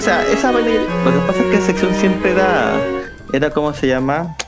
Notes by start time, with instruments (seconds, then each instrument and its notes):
0.00 cello G#3, viola B3, violin G#4 E5
0.23 cello A#3, viola C#4
0.43 cello B3, viola D#4, violin F#4 D#5
0.68 violin B4
0.86 cello F3, viola G#4, violin C#5
1.30 cello F#3, viola F#4, violin A#4
1.73 cello G3, viola D#4, violin D#5
2.17 cello G#3, violin G#4 B4
2.61 cello A#3, viola C#4, violin C#5
2.83 violin F#4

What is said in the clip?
sea, esa vaina. Lo que pasa es que esa sección siempre era. Era como se llama.